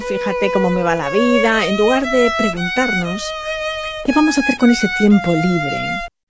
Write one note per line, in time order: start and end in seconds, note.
0.00 1.01 B4
1.01 1.51 C#5
1.51 2.02 D#5
2.03 2.54 E5
2.56 3.04 F#5
3.04 4.05 D#5
4.07 4.58 G#5
4.59 5.10 F#5
5.10 6.08 F5